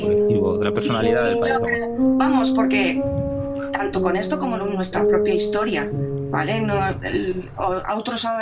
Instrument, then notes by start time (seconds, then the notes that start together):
tuba
0.00 G#3
1.01 A#3
1.97 C4
2.94 C#4
3.94 F#3
4.94 G#3
5.92 C#3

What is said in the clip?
colectivo, de la personalidad del país. vamos, porque tanto con esto como en nuestra propia historia, ¿vale? No, otros